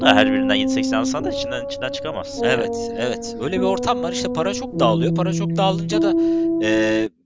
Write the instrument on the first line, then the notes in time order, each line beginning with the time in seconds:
tuba
0.00 C4
1.20 C#4
2.36 A#3
3.55 B3
4.72 E3
5.90 E4